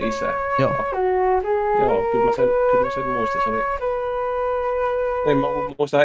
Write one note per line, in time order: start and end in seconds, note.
0.00 0.92 C#5
0.92 1.40 F#4
1.43 1.87 G#4
1.87 2.35 A#4
2.37 2.83 B4
2.83 3.78 C#5
3.79 5.70 B4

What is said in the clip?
isä. Joo. Ah. Joo, kyllä mä sen, kyllä mä sen muistan. Se oli... En mä muista